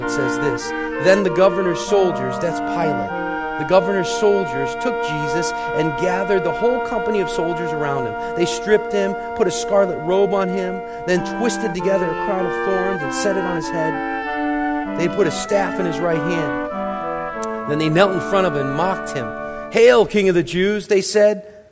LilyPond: <<
  \new Staff \with { instrumentName = "flute" } { \time 4/4 \tempo 4 = 97 ais'4. c''8 d''4 dis''4 | f''4 g''4 f''2~ | f''1~ | f''1~ |
f''2 g''4 a''4 | g''2 a''8 g''8 fis''4 | e''2 d''2 | cis''4 d''2. | }
  \new Staff \with { instrumentName = "oboe" } { \time 4/4 f'4 g'8 a'8 ais'2~ | ais'1~ | ais'1~ | ais'1~ |
ais'2. a'4 | d''4 c''8 ais'8 a'2 | b'4 a'8 g'8 fis'4 e'4~ | e'4 fis'2. | }
  \new Staff \with { instrumentName = "clarinet" } { \time 4/4 d'4 dis'4 f'4 ais4 | d'4 dis'4 d'2~ | d'1~ | d'1~ |
d'2 e'4 f'4~ | f'4 e'2 d'4~ | d'8 cis'16 b16 cis'4 d'4 b4 | a1 | }
  \new Staff \with { instrumentName = "bassoon" } { \time 4/4 ais,4 ais4. gis8 g4 | gis8 g8 f8 dis8 ais2~ | ais1~ | ais1~ |
ais2 g4 f4 | ais4 c'4 cis'4 d'4 | g4 a4 b4 g8 e8 | a8 a,8 d2. | }
>>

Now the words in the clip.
It says this Then the governor's soldiers, that's Pilate, the governor's soldiers took Jesus and gathered the whole company of soldiers around him. They stripped him, put a scarlet robe on him, then twisted together a crown of thorns and set it on his head. They put a staff in his right hand. Then they knelt in front of him and mocked him. Hail, King of the Jews, they said.